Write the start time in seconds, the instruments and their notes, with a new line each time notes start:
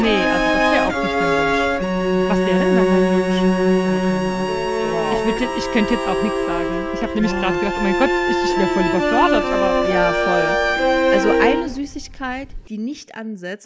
0.00 cello C4, viola D#4, violin D#5 G#5
0.89 cello C#4, viola G#4, violin C#5 F5
1.79 cello F#3, viola F#4, violin A#5
4.47 cello A3
5.39 cello E4, viola G4, violin C5
7.17 cello F4, viola F4, violin A5
8.54 cello E4
8.98 cello D4, violin D5
9.42 cello C4
9.85 cello A#3, violin G5
10.76 cello C4, viola E4, violin C5
11.21 violin A#4